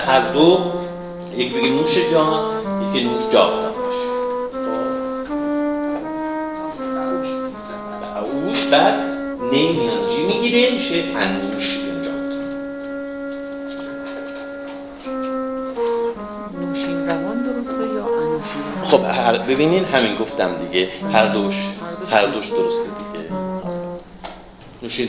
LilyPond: \new Staff \with { instrumentName = "bassoon" } { \time 4/4 \tempo 4 = 80 f2 ais4 a8 g8 | a4 b4 c'4 d'4 | dis'4 c'4 gis4 cis'4~ | cis'8 b8 ais4 cis'2~ |
cis'1 | c'4 ais8 gis8 cis'4. c'8 | ais8 gis8 fis4 gis4 cis4 | g4 gis4 ais8 gis8 fis8 f8 | }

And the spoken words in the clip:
هر دو یکی بگیم نوش جان یکی نوش جاودان باشه خب. اوش. بعد نه میانجی می‌گیره میشه انوش یا جاودان پس نوشین روان درسته یا انوشین روان؟ خب هر ببینین همین گفتم دیگه. بله. هر دوش هر دوش هر درست. دوش درسته دیگه. آره. نوشین